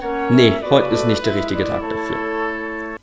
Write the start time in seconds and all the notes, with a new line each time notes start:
0.00 A#3 C#4 C#5 F#5
0.33 E5
0.61 B3 F#4 B4 D5
0.88 A3
1.21 G#3 E4 E5
1.53 D5
1.81 A3 A4 C#5